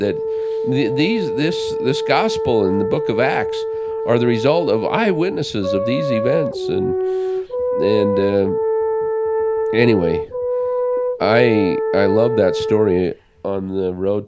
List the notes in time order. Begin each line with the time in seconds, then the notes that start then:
0.00 A4
5.60 C#5
6.51 F#4
7.49 B4
8.40 A4
10.30 B4
11.19 A4